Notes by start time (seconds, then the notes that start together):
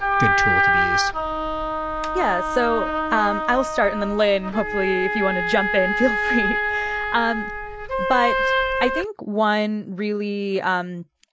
0.00 G4
1.12 D#4
4.52 G#4
7.89 C5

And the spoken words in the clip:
good tool to be used? Yeah, so um, I'll start and then Lynn, hopefully, if you want to jump in, feel free. Um, but I think one really um,